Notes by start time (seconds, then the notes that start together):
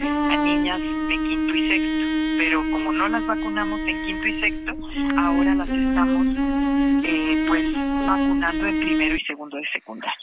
0.00 D4
0.70 D#4
4.94 C#4
5.68 C4
6.35 C#4
7.02 D#4
7.73 C#4
8.47 D#4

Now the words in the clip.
a niñas de quinto y sexto, pero como no las vacunamos en quinto y sexto, ahora las estamos eh, pues vacunando en primero y segundo de secundaria.